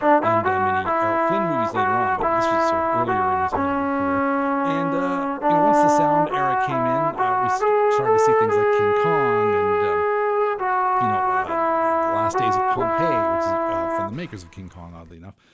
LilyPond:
\new Staff \with { instrumentName = "trombone" } { \time 4/4 \tempo 4 = 136 d'8 e'8 fis'4 e'2 | fis'4 e'2 fis'4 | cis'1~ | cis'16 d'2 fis'4 e'8.~ |
e'16 fis'4 gis'4 a'4 gis'8.~ | gis'1 | fis'2 e'2 | fis'4 e'2. | }